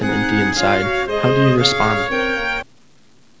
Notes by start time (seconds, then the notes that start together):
0.00 C4 D#4 G#4 F#5
0.55 C#4 F4 F5
0.80 F#4 C#5
1.06 G#3 G#4 C5 D#5
1.56 C#4 C#5 F5
2.08 C4 A#4 G5
2.35 A#3